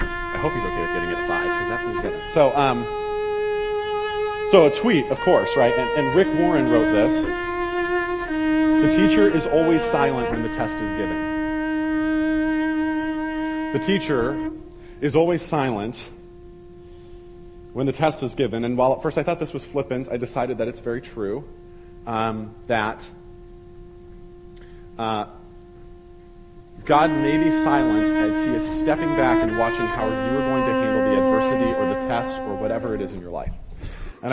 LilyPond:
\new Staff \with { instrumentName = "cello" } { \time 4/4 \tempo 4 = 58 f'2 gis'2~ | gis'4 ais'4 dis'4 f'4 | dis'4 ais4 dis'2~ | dis'2 f'2~ |
f'1~ | f'1~ | f'2 dis'2 | e'8 f'8 c'2. | }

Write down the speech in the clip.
I hope he's okay with getting it at five because that's when he's getting it. So, um, so a tweet, of course, right? And, and Rick Warren wrote this. The teacher is always silent when the test is given. The teacher is always silent when the test is given. And while at first I thought this was flippant, I decided that it's very true. Um, that uh, God may be silent as He is stepping back and watching how you are going to handle the adversity or the test or whatever it is in your life. And